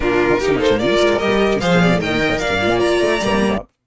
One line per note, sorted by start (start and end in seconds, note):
0.00 0.39 A#2
0.00 0.39 D4
0.00 0.40 F4
0.00 0.58 A#4
0.39 0.99 A#3
0.39 0.80 D#4
0.39 0.58 G4
0.58 0.78 A4
0.58 0.79 C5
0.79 1.19 F4
0.79 1.61 A#4
0.79 1.18 D5
1.00 1.20 G#3
1.18 1.61 G3
1.18 1.59 G4
1.18 1.58 D#5
1.60 2.00 F3
1.60 2.00 G#4
1.60 1.80 C5
1.60 2.00 F5
1.80 2.00 D5
2.00 2.40 D#3
2.00 2.59 A#4
2.00 2.40 D#5
2.00 2.38 G5
2.38 3.00 A#3
2.38 3.58 D5
2.38 2.78 F5
2.59 3.19 F4
2.79 3.58 A#5
3.00 3.20 A3
3.21 3.58 G3
3.21 3.58 A#3